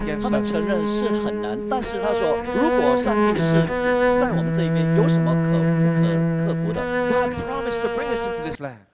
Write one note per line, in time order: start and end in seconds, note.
0.00 1.82 G#3
1.84 2.45 A#3
2.45 3.04 B3
3.04 3.34 G#3
3.38 3.67 E3
3.67 4.29 B3
4.30 6.75 E3
6.75 7.32 B3
7.32 8.54 A#3